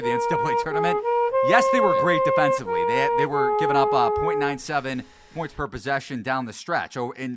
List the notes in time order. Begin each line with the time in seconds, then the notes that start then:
0.00 A#4
0.68 G#4
1.01 A#4
1.30 C5
2.65 A#4
3.28 G#4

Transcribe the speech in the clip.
the NCAA tournament. Yes, they were yeah. great defensively. They they were giving up uh, 0.97 points per possession down the stretch oh, in